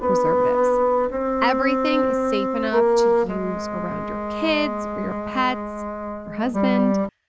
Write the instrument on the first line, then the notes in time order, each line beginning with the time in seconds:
bassoon
0.00 B3
1.10 C4
2.71 A#3
3.27 G#3
6.53 G3